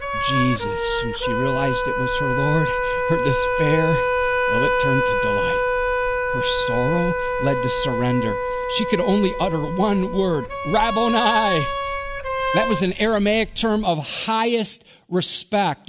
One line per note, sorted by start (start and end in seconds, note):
0.00 0.58 C#5
0.59 1.17 A#4
1.20 10.49 B4
10.49 12.23 C#5
12.23 12.81 C5